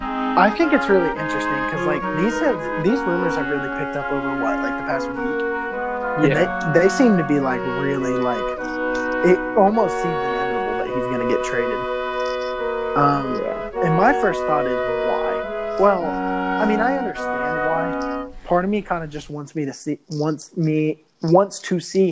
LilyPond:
<<
  \new Staff \with { instrumentName = "flute" } { \time 4/4 \tempo 4 = 105 gis'4. ais'8 c''4 cis''4 | b'4 ais'4 gis'2~ | gis'4 ais'4 b'4 cis''4~ | cis''2 dis''4 b'4~ |
b'4 fis''2 dis''4~ | dis''2.~ dis''8 e''8 | fis''4 dis''2 e''4 | fis''2 dis''2 | }
  \new Staff \with { instrumentName = "oboe" } { \time 4/4 dis'4 f'8 g'8 gis'4. ais'8~ | ais'8 gis'8 fis'2 f'4~ | f'4 fis'4. f'8 fis'4~ | fis'4 ais'4 b'4 fis'4~ |
fis'4 cis''2 b'4~ | b'1 | cis''4 b'2. | ais'2 fis'2 | }
  \new Staff \with { instrumentName = "clarinet" } { \time 4/4 c'4 cis'4 dis'4 f'8 dis'8~ | dis'8 f'16 dis'16 cis'2.~ | cis'2 b4 ais4~ | ais4 fis'2 dis'4~ |
dis'4 fis'2.~ | fis'2. gis'4 | fis'2. gis'4 | cis'2 b4 cis'4 | }
  \new Staff \with { instrumentName = "bassoon" } { \time 4/4 gis4 cis4 gis4 f8 fis8 | gis4 ais8 b8 cis'2~ | cis'8 b8 ais4 gis4 fis4~ | fis2 b4 b,4~ |
b,4 ais2 b4~ | b2 ais4 gis4 | ais4 b4 ais4 gis4 | fis2 b2 | }
>>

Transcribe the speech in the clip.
I think it's really interesting because like these have these rumors have really picked up over what like the past week. And Yeah. they they seem to be like really like it almost seems inevitable that he's going to get traded. Um, Yeah. and my first thought is why? Well, I mean, I understand why. Part of me kind of just wants me to see wants me wants to see